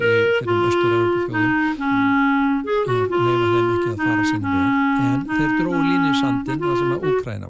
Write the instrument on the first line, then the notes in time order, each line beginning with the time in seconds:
clarinet
0.00 A#4
0.44 F4
1.30 D#4
1.77 C#4
2.64 G#4
2.85 F#4
3.09 F4
3.95 D#4
4.39 C#4
5.25 D#4
5.68 C#4
6.44 D#4
6.59 F4
6.99 F#4